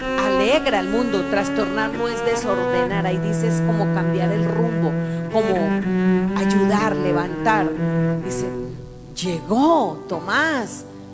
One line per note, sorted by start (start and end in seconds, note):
0.00 0.48 C4
0.48 1.93 C#4
1.95 2.41 A#3
2.41 2.90 B3
2.91 5.30 E3
5.30 5.54 A3
5.58 5.82 G3
5.83 6.28 F#3
6.28 6.77 G3
6.77 7.25 D3
7.27 7.75 D#3
7.76 8.21 E3
8.21 8.70 B2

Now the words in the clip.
alegra al mundo. Trastornar no es desordenar, ahí dice como cambiar el rumbo, como ayudar, levantar. Dice, llegó Tomás,